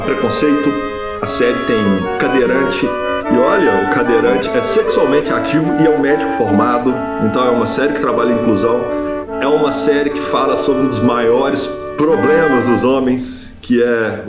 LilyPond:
<<
  \new Staff \with { instrumentName = "flute" } { \time 4/4 \tempo 4 = 149 dis''2. e''4~ | e''4 fis''4 cis''4 d''4 | e''4 fis''4 g''8 fis''8 e''4 | d''4 e''4 fis''4 g''4 |
fis''4 e''2. | d''2. e''4~ | e''4 d''2.~ | d''2 b'4 c''4 | }
  \new Staff \with { instrumentName = "oboe" } { \time 4/4 c''2. cis''4~ | cis''4. b'8 ais'4 b'4 | a'2 d''8 b'8 cis''4 | b'4 a'2.~ |
a'1~ | a'1~ | a'1~ | a'2 g'2 | }
  \new Staff \with { instrumentName = "clarinet" } { \time 4/4 gis'1~ | gis'4 fis'2. | e'4 d'2 a'8 g'8 | fis'4 e'4 d'4 e'4 |
d'4 cis'2. | fis'2. cis'4~ | cis'4 fis'2.~ | fis'2 d'4 c'4 | }
  \new Staff \with { instrumentName = "bassoon" } { \time 4/4 gis2. cis'4~ | cis'8 b8 ais8 gis8 fis4 b8 cis'8 | d'8 cis'8 d'8 cis'8 b8 g8 a4 | b4 cis'4 d'4 cis'4 |
d'4 a2. | d2 d'4 a4~ | a4 d2.~ | d2 g4 e4 | }
>>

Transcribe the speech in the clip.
preconceito. A série tem cadeirante e olha, o cadeirante é sexualmente ativo e é um médico formado, então é uma série que trabalha inclusão, é uma série que fala sobre um dos maiores problemas dos homens, que é